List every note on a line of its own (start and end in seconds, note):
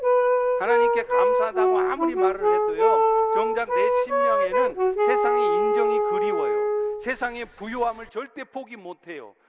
0.00 0.64 B4
0.64 1.06 A#4
1.07 1.50 B4
1.51 1.94 F#4
1.95 2.13 E4
2.13 2.34 F#4
2.39 2.76 G#4
2.76 3.61 A4
3.67 4.07 B4
4.07 4.49 C#5
4.50 4.71 B4
4.74 4.95 F#4
4.95 7.09 G#4